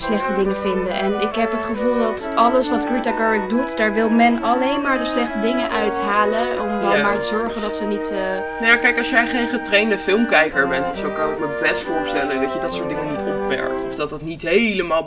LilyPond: <<
  \new Staff \with { instrumentName = "flute" } { \time 4/4 \tempo 4 = 137 g''4 d''4 g''8 fis''8 e''4 | d''4 e''4 fis''8 g''8 a''4 | gis''2 a''4 gis''4~ | gis''4 fis''4 dis''4 f''4 |
d''4 dis''2 g''4~ | g''1 | f''4 dis''4 d''4 g''8 f''8 | e''4 d''2 c''4 | }
  \new Staff \with { instrumentName = "flute" } { \time 4/4 c''4 b'4 e''8 d''8 cis''4 | b'4 a'2 b'4~ | b'2 cis''4 dis''4 | e''4 cis''4 b'2 |
ais'1~ | ais'1 | a'4 ais'2 g'4~ | g'4 a'4 g'2 | }
  \new Staff \with { instrumentName = "cello" } { \time 4/4 e'8 fis'8 g'8 a'8 b'4 a'4 | fis'4 e'4 d'8 e'8 fis'4 | e'2. dis'4 | e'4 cis'4 fis'4 gis'4 |
f'4 dis'2.~ | dis'2. d'4 | c'4 g'4 f'4 d'4 | c'4. b16 a16 b4 e'4 | }
  \new Staff \with { instrumentName = "bassoon" } { \time 4/4 e8 c'8 g2 a4 | b4 cis'4 d'4 dis'4 | e'4 dis'4 cis'4 c'4 | cis'4 ais4 b4 gis4 |
ais4 dis2.~ | dis1 | f4 g8 a8 ais4 b4 | c'4 f4 g4 c4 | }
>>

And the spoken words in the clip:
slechte dingen vinden. En ik heb het gevoel dat alles wat Greta Gerwig doet, daar wil men alleen maar de slechte dingen uithalen. Om dan Ja. maar te zorgen dat ze niet... eh, Nou ja, kijk, als jij geen getrainde filmkijker bent of zo, kan ik me best voorstellen dat je dat soort dingen niet opmerkt. Of dat dat niet helemaal